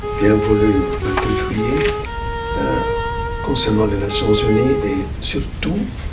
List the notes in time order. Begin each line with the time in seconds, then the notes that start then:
0.00 G#4
1.01 F#4
1.55 G#4
2.04 A#4
4.07 G#4